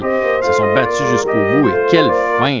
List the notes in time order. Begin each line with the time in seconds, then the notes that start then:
0.00 C4 G4 C5 D#5
0.22 A#3
0.41 A3 F4 F5
0.62 D#5
0.83 A#3 A#4 D5
1.01 G#3
1.23 G3 G4 D#5
1.63 F4 C5
1.70 A3
2.08 A#3 D5
2.30 A#4
2.39 A4